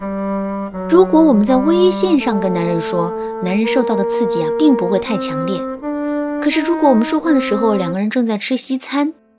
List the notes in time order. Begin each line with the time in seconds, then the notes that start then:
0.00 G3
0.72 F#3
1.45 G3
2.18 A3
3.62 A#3
5.04 C4
5.81 D4
6.49 D#4
7.23 C4